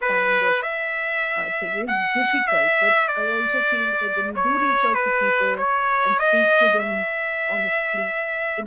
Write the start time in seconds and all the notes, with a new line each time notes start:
0.01 B4
0.62 E5
1.87 F#5
2.47 E5
3.08 D5
4.35 C#5
4.94 B4
5.57 C#5
6.19 D#5
6.79 E5